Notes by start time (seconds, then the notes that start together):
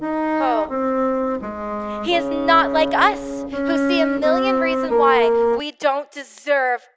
0.00 D#4
0.69 C4
1.41 G#3
2.08 C#3
3.51 C#4
4.21 C4
4.89 A#3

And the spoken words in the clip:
Ho. He is not like us who see a million reasons why we don't deserve